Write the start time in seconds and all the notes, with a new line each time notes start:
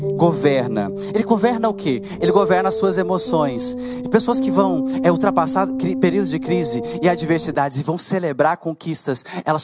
0.00 G3
2.19 A3
3.25 B3
4.31 C4
6.45 A#3